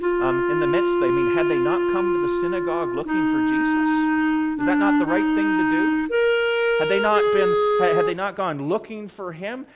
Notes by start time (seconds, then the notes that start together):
0.00 F4
3.05 D#4
4.56 D4
5.05 D#4
6.09 A#4
7.11 G#4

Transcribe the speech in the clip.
Um, in the midst, I mean, had they not come to the synagogue looking for Jesus? Is that not the right thing to do? Had they not been, had they not gone looking for him?